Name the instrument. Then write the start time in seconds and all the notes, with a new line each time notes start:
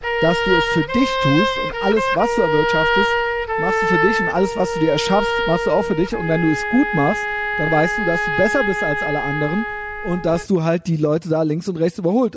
oboe
0.02 A#4
0.87 C5
1.72 A#4
1.95 C5
2.18 A#4
3.47 A4
4.35 A#4
6.11 G#4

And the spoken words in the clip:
dass du es für dich tust und alles, was du erwirtschaftest, machst du für dich und alles, was du dir erschaffst, machst du auch für dich. Und wenn du es gut machst, dann weißt du, dass du besser bist als alle anderen und dass du halt die Leute da links und rechts überholt.